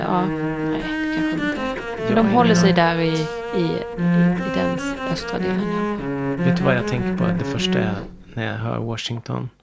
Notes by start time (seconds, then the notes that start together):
0.00 D#3
0.80 D#4
1.38 D4
1.56 C4
1.78 A#3
1.97 A3
2.20 G3
2.37 F3
2.77 A#3
3.97 F3
4.38 C4
4.78 C#4
4.97 C4
5.19 A#3
5.39 F#3
5.59 G#3
5.98 C#3
6.38 F3
6.59 F#3
6.77 G#3
6.97 F#3
7.18 F3
7.38 C#3
7.57 F#3